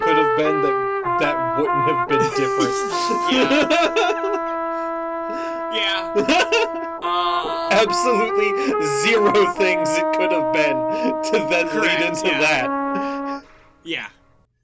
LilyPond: \new Staff \with { instrumentName = "trombone" } { \time 4/4 \tempo 4 = 143 a'4 g'4. f'8 e'4 | f'4 a'8 g'4. f'4 | e'1~ | e'1~ |
e'8. f'4 e'4 f'4 g'16~ | g'8. gis'4 f'4 dis'4~ dis'16~ | dis'1~ | dis'2 cis'2 | }